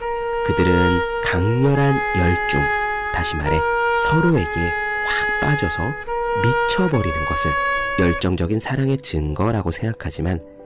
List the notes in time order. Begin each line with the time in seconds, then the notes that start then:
0.00 A#4
1.72 G#4
3.44 A#4
4.34 G#4
6.06 A#4
6.92 C#5